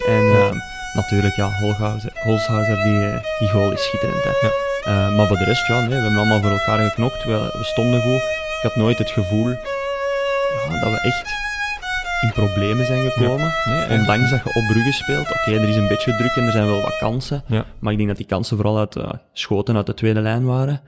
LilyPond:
\new Staff \with { instrumentName = "violin" } { \time 4/4 \tempo 4 = 112 b'4 fis''2. | e''2 dis''4 cis''4~ | cis''4 dis''4 f''4 fis''4 | e''4 dis''2.~ |
dis''2 cis''2 | f''4 gis''4 fis''8 f''8 dis''4~ | dis''4 e''4 fis''4 gis''4 | fis''8 e''8 dis''4 e''4 dis''4 | }